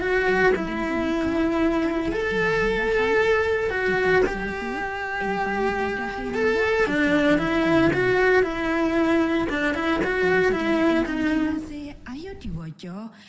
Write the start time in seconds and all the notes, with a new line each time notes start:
0.00 F#4
0.55 E4
2.12 A4
3.70 F#4
4.26 G4
6.34 A4
6.86 D4
7.38 E4
7.93 F#4
8.43 E4
9.49 D4
9.74 E4
10.04 F#4
10.52 E4
11.05 D#4